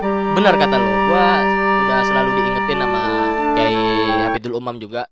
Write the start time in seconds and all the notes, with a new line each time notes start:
0.00 G3 G4 D5 A#5
2.70 F#4 A5
3.01 A3 E4
3.36 D4
3.71 E4 C#5
4.06 G5